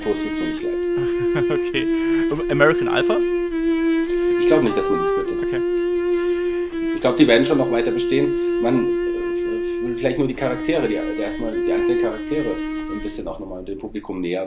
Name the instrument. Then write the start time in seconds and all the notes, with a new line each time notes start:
viola
0.00 D#4
0.59 F4
1.73 E4
2.38 F4
3.51 E4
4.07 F4
4.68 G4
5.24 F4
6.72 E4
7.00 F4
10.36 D#4
11.52 F4
12.10 D#4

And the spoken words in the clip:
Pros tut es mir nicht leid. okay. American Alpha? Ich glaube nicht, dass man die splittet. Okay. Ich glaube, die werden schon noch weiter bestehen. Man äh, will vielleicht nur die Charaktere, die, erstmal die einzelnen Charaktere ein bisschen auch nochmal dem Publikum näher